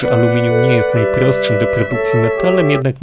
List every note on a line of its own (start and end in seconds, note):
0.00 0.47 B3
0.00 1.90 B4
0.00 1.88 D5
0.00 0.94 F#5
0.47 0.94 A3
0.95 1.90 G3
0.95 2.82 E5
1.88 2.82 A3
1.88 2.35 A4
1.88 2.82 C#5
2.35 2.82 G4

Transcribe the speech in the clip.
że aluminium nie jest najprostszym do produkcji metalem, jednak